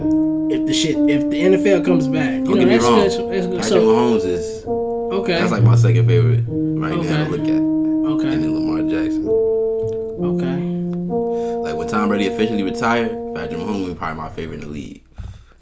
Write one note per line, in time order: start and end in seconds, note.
0.00 0.92 D#4
0.93 1.85 D4
1.85 2.77 C4
2.80 3.69 A#3
3.69 4.62 A3
4.66 5.56 A#3
5.56 6.47 A#2
6.47 7.38 D#3
7.38 9.22 D#4
9.24 10.17 A3
10.17 11.09 F3
11.09 13.85 A#3